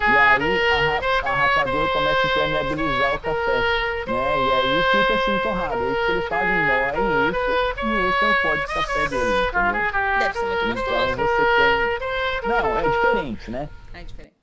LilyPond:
\new Staff \with { instrumentName = "oboe" } { \time 4/4 \tempo 4 = 145 gis'4 ais'4. c''8 cis''4 | c''2~ c''8. cis''4 ais'16~ | ais'4.~ ais'16 c''2~ c''16~ | c''4.~ c''16 ais'4. gis'8.~ |
gis'8. ais'4 b'4 cis''4~ cis''16~ | cis''4 dis''8 cis''8 b'4 f'8 gis'8 | g'4 ais'4 c''4 ais'4~ | ais'4 c''4 ais'8 a'8 ais'4 | }